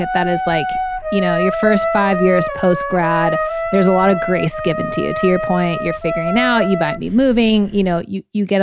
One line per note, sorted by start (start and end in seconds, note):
0.00 1.00 F#5
1.02 1.50 D#5
1.50 2.00 E5
2.00 2.48 D#5
2.48 2.98 C#5
3.00 3.48 D#5
3.48 4.48 E5
4.50 6.00 D#5
6.00 7.00 E5